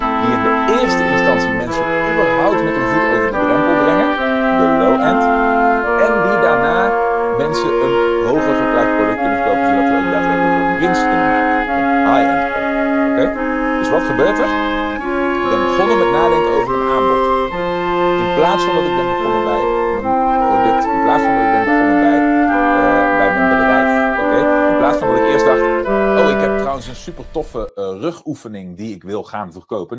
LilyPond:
<<
  \new Staff \with { instrumentName = "flute" } { \time 4/4 \tempo 4 = 72 a'2 b'4 c''4 | d''4 e''4 f''4 d''4 | cis''2 dis''4 f''4 | gis''4 fis''4 f''4 dis''4 |
gis''2. ais''4 | c'''4 a''2. | g''4 a''8 g''8 f''2 | e''4 d''4 c''4 e''4 | }
  \new Staff \with { instrumentName = "oboe" } { \time 4/4 e'4 a'4 gis'4 a'4 | g'2 f'2~ | f'4 ais'4 gis'2~ | gis'1~ |
gis'4 c''4 cis''2 | c''1~ | c''8 ais'8 a'2 g'4~ | g'2 a'4 b'4 | }
  \new Staff \with { instrumentName = "clarinet" } { \time 4/4 c'2 e'2 | d'4 c'2 ais4~ | ais4 f'4 dis'4 cis'4~ | cis'4 dis'4 cis'2 |
dis'2 f'2 | g'4 f'2. | e'2 d'2 | c'4 d'4 e'8 f'8 g'4 | }
  \new Staff \with { instrumentName = "bassoon" } { \time 4/4 a4 f4 e4 a4 | b4 c'4 a4 ais4~ | ais2 c'4 cis'4 | f4 c'4 cis'2 |
c'4 gis4 cis'8 c'8 ais4 | c'4 f2 a8 ais8 | c'4 cis'4 d'4 b4 | c'4 b4 a4 g4 | }
>>